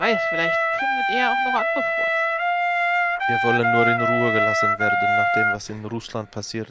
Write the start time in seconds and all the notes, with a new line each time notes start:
0.00 E5
0.78 G5
1.58 E5
2.38 F5
3.19 G5
3.62 F5
3.97 E5
4.79 F5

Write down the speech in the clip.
weiß, vielleicht findet ihr auch noch andere Freunde. Wir wollen nur in Ruhe gelassen werden, nach dem, was in Russland passiert